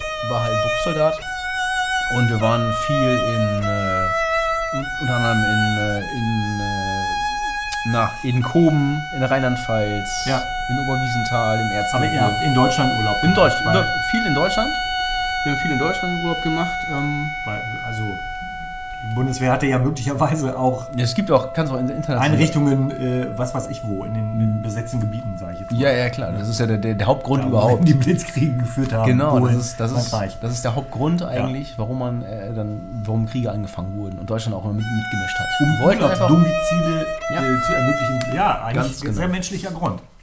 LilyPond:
\new Staff \with { instrumentName = "violin" } { \time 4/4 \tempo 4 = 50 dis''4 fis''4 dis''4 e''4 | fis''4 gis''2 fis''4~ | fis''1~ | fis''1~ |
fis''8. e''2.~ e''16~ | e''1~ | e''1~ | e''4 fis''4 dis''4 e''4 | }